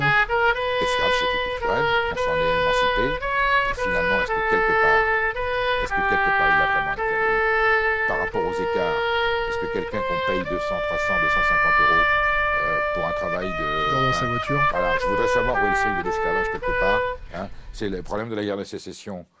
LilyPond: \new Staff \with { instrumentName = "oboe" } { \time 4/4 \tempo 4 = 112 gis'8 ais'8 b'2 ais'4 | b'2 cis''4 b'4 | a'2 b'4 g'4~ | g'4 a'2~ a'8 ais'8~ |
ais'2~ ais'8 c''4 d''8~ | d''1~ | d''4 dis''2 d''8 c''8 | b'4 g'4 a'4 b'4 | }